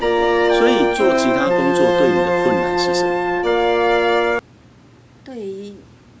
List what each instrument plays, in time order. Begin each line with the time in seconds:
0.00 bassoon A#3, horn F4, violin D5, trumpet A#5
0.49 trumpet G5
0.96 bassoon C4, horn E4, violin C5
1.45 bassoon F3, horn F4, trumpet A5
3.43 bassoon A#3, violin D5, trumpet F5